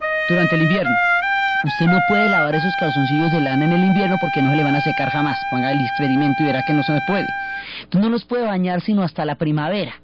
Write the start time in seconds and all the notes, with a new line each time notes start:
0.00 D#5
0.84 F5
1.22 G5
1.66 G#5
1.86 F5
2.51 G5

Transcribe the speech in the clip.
durante el invierno. Usted no puede lavar esos calzoncillos de lana en el invierno porque no se le van a secar jamás. Ponga el experimento y verá que no se puede. Entonces no los puede bañar sino hasta la primavera.